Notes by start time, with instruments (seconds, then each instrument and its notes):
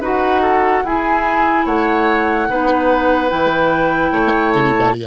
0.00 bassoon D#4, clarinet F#4, oboe B4, flute F#5
0.41 oboe A4
0.84 bassoon E4, clarinet E4, oboe G#4, flute G#5
1.65 bassoon A3, oboe C#5, flute F#5
2.49 bassoon B3, clarinet D#4, oboe B4
3.29 bassoon E3, clarinet E4, flute G5
4.11 bassoon A3, oboe C#5
4.53 flute A5